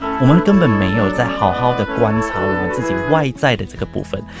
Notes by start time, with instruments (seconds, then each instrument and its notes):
0.00 bassoon A3, clarinet C#4, oboe E4, flute A4
0.23 clarinet D4, flute B4
0.44 clarinet E4, oboe A4, flute C#5
0.69 bassoon G#3
0.90 bassoon F#3, clarinet D4, flute D5
1.15 clarinet C#4
1.38 bassoon G#3, clarinet B3, oboe B4
1.86 bassoon A3, clarinet C#4, flute C#5
2.08 clarinet E4, oboe A4
2.30 bassoon D3, clarinet F#4, flute B4
2.55 clarinet B3
2.67 clarinet F#4
2.77 bassoon E3, clarinet E4, oboe G#4
3.02 clarinet D4